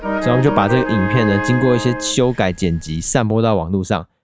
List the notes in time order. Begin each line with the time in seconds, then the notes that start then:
0.00 G3 D#4 A#4 D#5
0.21 F3 G#4
0.44 G3 A#4 C#5
0.66 D#3 G4 C5
0.85 G#3 G#4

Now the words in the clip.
所以我们就把这个影片呢，经过一些修改剪辑，散播到网络上，